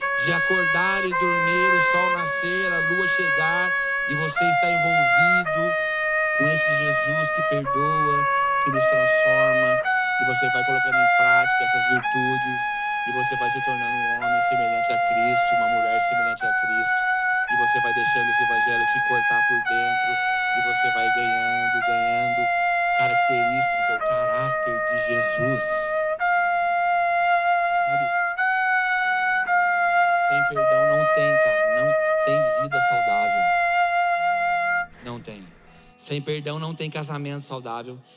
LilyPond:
\new Staff \with { instrumentName = "trumpet" } { \time 4/4 \tempo 4 = 55 cis''4 c''4 cis''2 | f''4 dis''2 cis''4 | dis''4 fis''4 f''8 fis''8 gis''4~ | gis''4 f''2 fis''4 |
gis''2 fis''2 | f''2 dis''2 | f''2 fis''4 f''4 | dis''2 f''2 | }